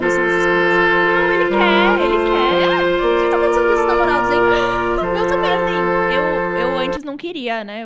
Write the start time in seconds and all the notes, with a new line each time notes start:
0.00 F3 F4 A4 C5
1.49 G3 A#4
1.97 A3 C5
2.49 F3
2.98 A#3 D5
3.51 A#4
3.76 A4
3.96 A#2 A#4
5.00 F3 A4 C5